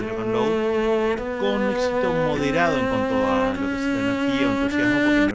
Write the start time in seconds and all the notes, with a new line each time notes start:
0.00 A3
1.18 B3
2.38 C4
3.55 C#4
4.71 D4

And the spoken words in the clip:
de Lock and Load, con éxito moderado en cuanto a lo que es la energía o entusiasmo, porque no